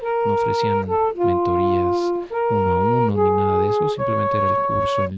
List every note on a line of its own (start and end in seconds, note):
0.00 0.85 A#4
0.86 1.12 A4
1.12 2.26 F4
2.30 3.11 A#4
3.11 3.95 G#4
3.95 5.09 C#5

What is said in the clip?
no ofrecían mentorías uno a uno ni nada de eso, simplemente era el curso en